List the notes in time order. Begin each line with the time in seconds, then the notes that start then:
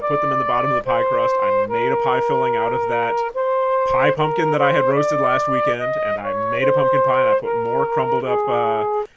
0.00 D5
0.85 C5
1.67 A#4
3.34 C5
4.16 A#4
4.56 C5
4.94 D5
5.78 D#5
6.21 C#5
6.59 C5
7.41 A#4
8.23 G#4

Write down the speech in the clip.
put them in the bottom of the pie crust. I made a pie filling out of that pie pumpkin that I had roasted last weekend, and I made a pumpkin pie and I put more crumbled up uh,